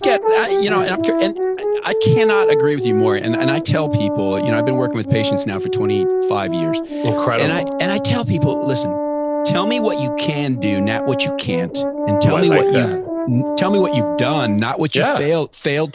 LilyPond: \new Staff \with { instrumentName = "horn" } { \time 4/4 \tempo 4 = 131 g'8 a'8 g'8 fis'8 e'4 fis'8 gis'8 | a'2 fis'4 e'4 | d'2. cis'4 | fis'2 e'4 d'4 |
cis'2 d'2~ | d'2. cis'4~ | cis'4 b8 cis'8 d'4 g'4 | fis'8 e'8 d'2. | }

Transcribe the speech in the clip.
get uh, you know, and, I'm, and I cannot agree with you more. And and I tell people, you know, I've been working with patients now for 25 years. Incredible. And I and I tell people, listen, tell me what you can do, not what you can't, and tell Ooh, me like what that. you've tell me what you've done, not what you Yeah. failed failed